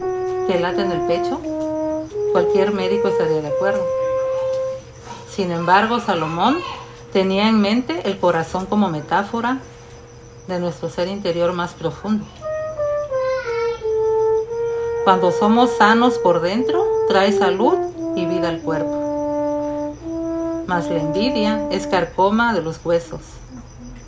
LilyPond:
\new Staff \with { instrumentName = "horn" } { \time 4/4 \tempo 4 = 87 fis'4 f'4 dis'4 gis'4 | ais'4 c''2 ais'4~ | ais'1~ | ais'1~ |
ais'2 dis''8 d''8 c''8 ais'8 | a'4 ais'2. | a'4 g'8 f'8 e'4 d'4~ | d'4 e'4 d'2 | }